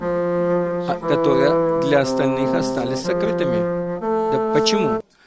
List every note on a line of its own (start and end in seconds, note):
0.00 1.00 F3
1.00 2.00 E3
2.00 3.00 C3
3.03 4.00 F3
4.00 5.00 A3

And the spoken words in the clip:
а, которые для остальных остались сокрытыми. Да почему?